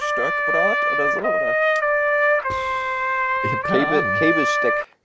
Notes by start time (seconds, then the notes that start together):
0.00 D5
1.23 D#5
1.81 D5
2.44 C5
3.62 D5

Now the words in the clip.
Störkbrat oder so, oder? Ich habe keine Cable, Ahnung. Kabelsteck.